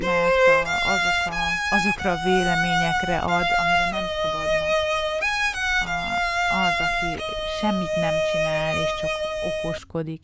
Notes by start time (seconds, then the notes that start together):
0.02 C5
0.65 F5
1.32 G#5
1.98 F#5
3.27 F5
3.92 D#5
5.21 G#5
5.53 F#5
5.86 F5
7.18 D#5